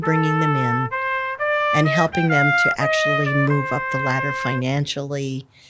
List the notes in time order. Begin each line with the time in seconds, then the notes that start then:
0.01 A4
0.90 C5
1.38 D5
1.84 D#5
2.12 G5
2.29 F5
2.79 D#5
3.25 D5
3.49 C5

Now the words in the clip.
bringing them in, and helping them to actually move up the ladder financially,